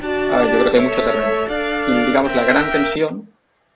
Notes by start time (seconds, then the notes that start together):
0.00 D4 F#4 D5 A5
0.38 G4
0.72 A3 A4 C#5 E5
1.47 D4 D5 F5
2.23 C4 A#4 E5 G5
2.61 A#3